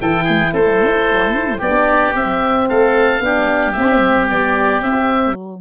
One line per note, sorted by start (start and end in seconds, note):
0.00 0.52 E3
0.00 1.62 E4
0.00 0.23 A4
0.00 0.54 G5
0.23 0.50 G#4
0.52 1.59 A3
0.52 1.57 A4
0.52 1.61 C5
1.57 2.14 B3
1.57 2.13 D4
1.57 2.65 G4
1.57 2.15 D5
2.13 3.20 C4
2.13 2.68 C4
2.13 2.68 E5
2.68 3.19 A3
2.68 3.22 A4
2.68 3.72 F5
3.19 3.73 B3
3.19 3.74 D4
3.19 5.35 G4
3.72 4.29 C4
3.72 4.30 C4
3.72 4.26 E5
4.29 4.84 G3
4.29 4.81 B3
4.29 4.82 D5
4.81 5.34 C4
4.81 5.35 C4
4.81 5.35 E5